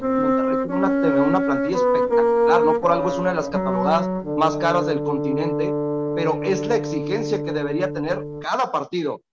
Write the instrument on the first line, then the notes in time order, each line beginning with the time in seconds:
bassoon
0.00 C4
0.67 C#4
1.72 B3
2.09 A#3
2.80 C#3
3.53 F#3
4.23 D3